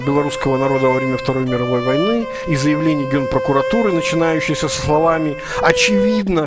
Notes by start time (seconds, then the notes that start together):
0.00 C5
1.47 D5
2.20 C5
5.51 B4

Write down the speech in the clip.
белорусского народа во время Второй мировой войны, и заявление генпрокуратуры, начинающееся со словами «очевидно,